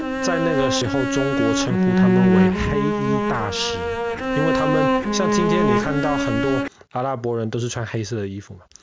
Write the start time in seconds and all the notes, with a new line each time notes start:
0.00 C4
0.84 C#4
1.69 F#3
2.52 G#3
3.34 A#3
4.19 C4
5.04 G#3
5.83 C#4